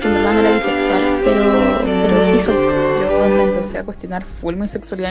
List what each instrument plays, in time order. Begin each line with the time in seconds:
0.00 cello D4, viola F4, violin A4 F5
0.28 cello C4, viola E4
0.61 cello B3, viola D4, violin G4
1.20 viola C4, cello C4, violin E5
1.84 cello F#3, violin A4 D5
2.15 viola A3
2.45 cello D3, viola D4, violin G4 C5
2.75 violin F#4
3.07 cello G3, violin G4 B4